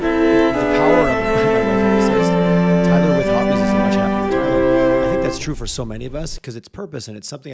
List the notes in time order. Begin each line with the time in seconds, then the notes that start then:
0.00 C4 E4 A4 E5
0.54 B3 D4 G#4
1.06 A3 C4 A4
1.61 G3
2.17 F3 D5
3.21 G3 B3 G4
4.29 C3 E4 C5